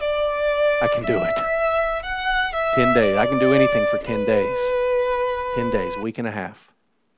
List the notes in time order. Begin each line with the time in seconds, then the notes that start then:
0.00 D5
1.03 E5
2.03 F#5
2.52 E5
3.01 D5
4.05 B4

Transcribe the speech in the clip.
I can do it. 10 days. I can do anything for 10 days. 10 days, week and a half.